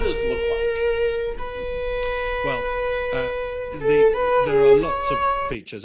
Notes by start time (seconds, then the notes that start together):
0.00 A#4
1.38 B4
3.80 A4
4.13 B4
4.47 G#4
4.82 C#5